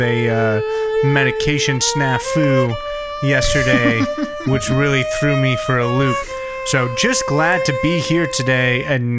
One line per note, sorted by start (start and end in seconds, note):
0.00 1.79 A4
1.79 2.23 A#4
2.23 2.68 C5
2.69 4.47 D5
4.47 5.80 D#5
5.80 6.25 C#5
6.26 8.93 C5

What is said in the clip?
a uh, medication snafu yesterday which really threw me for a loop so just glad to be here today and